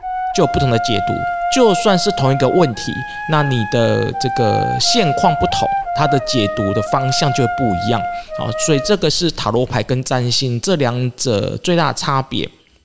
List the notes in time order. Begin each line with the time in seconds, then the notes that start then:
0.00 F#5
0.32 F5
2.72 G#5
4.12 G5
4.82 F5
5.49 G5
5.84 F5
6.18 D#5
6.86 F5
8.28 D#5